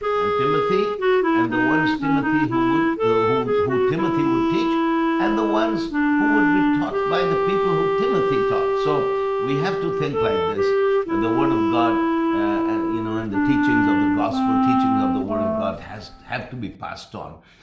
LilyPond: \new Staff \with { instrumentName = "clarinet" } { \time 4/4 \tempo 4 = 122 gis'2 fis'8 e'8 dis'4 | cis'8 dis'8 e'4 a'4 gis'8 fis'8 | e'1 | d'2 g'2~ |
g'1~ | g'8 a'4 g'4 e'4.~ | e'2. d'4~ | d'4 c'2 a4 | }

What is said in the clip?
and Timothy, and the ones Timothy who would uh, who who Timothy would teach, and the ones who would be taught by the people who Timothy taught. So we have to think like this: the Word of God, uh, you know, and the teachings of the gospel, teachings of the Word of God has have to be passed on,